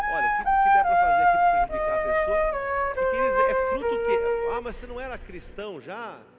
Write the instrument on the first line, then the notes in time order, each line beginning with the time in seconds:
flute
0.00 G#5
0.44 G5
0.83 F5
1.69 D#5
2.52 C#5
2.96 C5
3.80 A#4